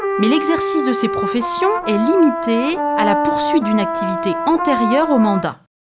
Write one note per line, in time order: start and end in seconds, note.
0.00 1.36 G4
1.40 1.82 F4
1.82 2.73 E4
2.74 3.61 D4
3.61 4.52 E4
4.57 5.00 F4
5.00 5.45 E4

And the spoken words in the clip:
mais l'exercice de ces professions est limité à la poursuite d'une activité antérieure au mandat.